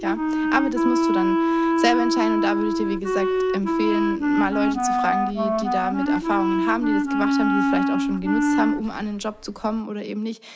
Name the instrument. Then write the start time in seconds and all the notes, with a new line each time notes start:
clarinet
0.00 E4
0.14 D#4
0.72 E4
3.01 F#4
3.62 E4
4.18 D4
4.47 C#4
4.73 B3
5.34 A3
5.62 B3
5.91 C#4
6.04 D4
6.22 E4
6.79 D4
7.03 C#4
8.22 D4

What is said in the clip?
ja. Aber das musst du dann selber entscheiden und da würde ich dir, wie gesagt, empfehlen, mal Leute zu fragen, die, die da mit Erfahrungen haben, die das gemacht haben, die es vielleicht auch schon genutzt haben, um an einen Job zu kommen oder eben nicht.